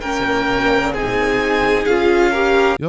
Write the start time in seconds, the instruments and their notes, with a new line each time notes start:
0.00 cello A#3, viola C#4, violin A#4 G5
0.92 cello C4, viola D#4, violin G#4 G#5
1.85 cello C#4, viola F4, violin F5
2.31 viola G4, violin A#4